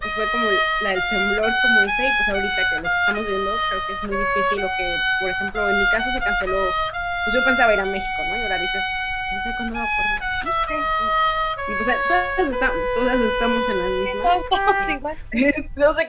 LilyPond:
\new Staff \with { instrumentName = "oboe" } { \time 4/4 \tempo 4 = 128 dis''2 f''4 fis''4 | gis''4 fis''4 f''8. dis''4~ dis''16~ | dis''8. cis''4 fis''2 f''16~ | f''8. fis''8 f''8 dis''4 f''4~ f''16~ |
f''8. fis''2.~ fis''16~ | fis''8. gis''4 fis''8 e''8 dis''4~ dis''16~ | dis''8. cis''2 b'4~ b'16~ | b'2. g'4 | }